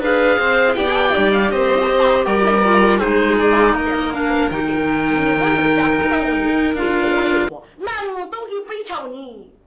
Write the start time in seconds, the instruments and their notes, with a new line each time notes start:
0.00 cello D4, clarinet G#4, violin B4, oboe F5
0.38 cello C4, violin C5
0.75 cello B3, clarinet G4, violin D5, oboe G5
1.16 cello G3
1.31 oboe F5
1.50 cello C4, violin C5, oboe D#5
2.24 cello G3, violin A#4, oboe D5
2.64 clarinet F4
2.99 cello G#3, clarinet D#4, violin G#4, oboe C5
3.39 oboe D5
3.74 cello A#3, violin A#4, oboe D#5
4.12 clarinet D4, oboe F5
4.50 cello D#3, clarinet D#4, oboe G5
6.02 cello D#4
6.73 cello D4, clarinet F4, oboe F5